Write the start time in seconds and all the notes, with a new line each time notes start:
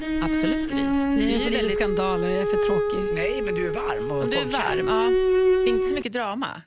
0.00 D#4
0.69 C#4
1.35 G#4
4.68 F#4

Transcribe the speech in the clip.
absolut Gry. Jag Det är för lite väldigt- skandaler, jag är för tråkig. Nej, men du är varm och du är varm, ja. Det är inte så mycket drama.